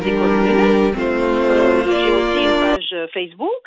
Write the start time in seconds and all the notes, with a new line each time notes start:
0.00 G3 D4 G4 A#4
0.92 A3 C4 F4 C5
1.86 A#3 D5
2.34 D4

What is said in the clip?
des communes. Euh, j'ai aussi une page Facebook.